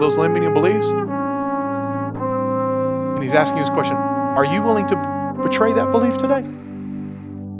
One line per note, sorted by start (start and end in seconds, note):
0.00 1.06 G#4
1.06 2.13 C#4
2.18 3.25 C4
3.25 5.34 C#4
5.34 6.41 C4